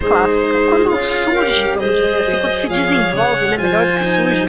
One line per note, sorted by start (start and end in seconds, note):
0.00 0.90 G#3
0.00 0.91 D#4
0.00 1.31 G#4
0.00 0.88 C5
0.88 1.80 C#4
0.88 1.35 F4
0.88 1.78 F5
1.31 1.78 G4
1.31 1.76 A#4
1.78 2.25 G#3
1.78 3.56 G#4
1.78 2.68 C5
1.78 2.68 D#5
2.25 2.68 F#3
2.68 3.12 F3
2.68 3.60 C#5
2.68 3.14 F5
3.12 3.57 C#3
3.12 3.57 F#5
3.56 4.48 F3
3.56 4.01 F4
3.56 4.48 C5
3.56 4.47 G#5
4.03 4.48 D#4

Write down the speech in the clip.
clássica. Quando surge, vamos dizer assim, quando se desenvolve, né, melhor do que surge o